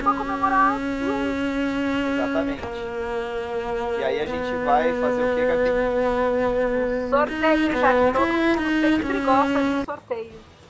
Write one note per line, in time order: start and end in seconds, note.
0.00 2.57 C#4
2.58 4.26 A#3
4.26 7.26 B3
7.28 7.71 D#4
7.72 8.15 B3
8.16 8.57 E4
8.57 9.00 D#4
9.02 9.85 C#4